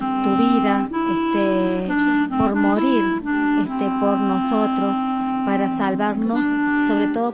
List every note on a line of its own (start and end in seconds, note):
0.00 0.90 C4
0.90 1.81 E4
1.86 2.28 D4
2.28 2.51 C4
2.52 2.74 D4
2.74 3.20 E4
3.22 3.66 D4
3.66 6.29 C4
6.31 7.18 D4